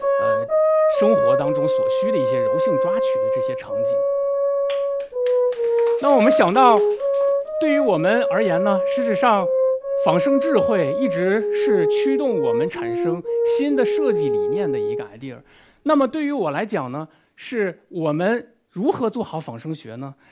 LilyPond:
\new Staff \with { instrumentName = "horn" } { \time 4/4 \tempo 4 = 127 cis''4 dis''4 cis''4 c''4~ | c''2.~ c''8. cis''16~ | cis''2~ cis''8. b'4 ais'16~ | ais'8. dis''4 gis'4 cis''4 dis''16~ |
dis''8. cis''2. c''16~ | c''8. cis''2.~ cis''16 | gis'2 ais'4 f'4 | ais'4 gis'2. | }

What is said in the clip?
呃生活当中所需的一些柔性抓取的这些场景。那我们想到，对于我们而言呢，事实上。仿生智慧一直是驱动我们产生新的设计理念的一个 idea。那么对于我来讲呢，是我们如何做好仿生学呢？